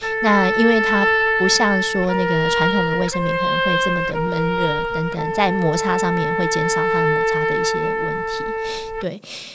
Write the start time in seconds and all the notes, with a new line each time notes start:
0.01 A4
2.07 A#4
3.12 C5
4.13 A#4
5.17 A4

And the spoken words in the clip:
那因为它不像说那个传统的卫生棉可能会这么的闷热等等，在摩擦上面会减少它的摩擦的一些问题，对。